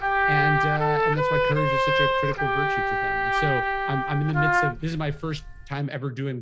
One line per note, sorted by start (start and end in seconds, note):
0.00 0.79 G4
0.79 1.16 A4
1.16 1.55 B4
1.55 2.34 C5
2.37 4.33 G4
4.33 4.73 F4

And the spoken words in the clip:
And uh, and that's why courage is such a critical virtue to them. And so I'm I'm in the midst of this is my first time ever doing